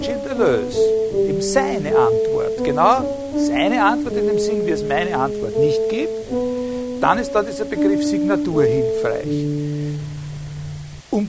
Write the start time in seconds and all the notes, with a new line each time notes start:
0.00 C#4
0.35 B3
0.73 A3
1.11 G3
1.88 A3
2.57 B3
2.98 C#4
3.31 D4
4.08 G#3
5.52 A3
6.30 B3
7.01 C#4
7.74 D4
8.53 A3
9.23 D3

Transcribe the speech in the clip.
Gilles Deleuze. Eben seine Antwort. Genau seine Antwort in dem Sinn, wie es meine Antwort nicht gibt. Dann ist da dieser Begriff Signatur hilfreich. Um